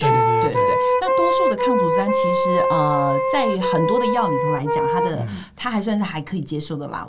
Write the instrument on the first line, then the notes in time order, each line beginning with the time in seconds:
saxophone
0.00 A4
0.52 B4
1.04 C5
1.55 B4
2.05 C5
3.59 B4
4.63 A#4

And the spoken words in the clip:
对对对对对。那多数的抗组织胺其实呃，在很多的药里头来讲，它的它还算是还可以接受的啦。